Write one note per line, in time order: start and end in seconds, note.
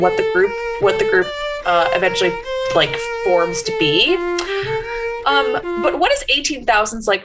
0.00 0.40 A4
0.42 0.82 A#4
0.84 1.22 A4
1.22 1.62 D5
1.63 2.02 C5
2.02 2.42 A#4
2.44 2.83 C5
2.83 3.63 A#4
3.64 4.04 A4
4.06 4.46 F4
4.46 4.65 G4
4.65 4.83 A4
4.83 5.23 A#4
5.28 5.63 A4
5.63 6.03 F4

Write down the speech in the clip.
what the group what the group uh, eventually like forms to be. Um, but what is 18,000's like